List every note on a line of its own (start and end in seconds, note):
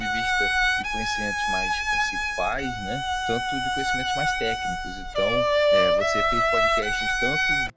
0.00 0.83 F#5
0.83 2.55 G#5
2.58 5.15 F#5
5.15 6.00 D5
6.00 6.82 E5
6.82 7.68 F#5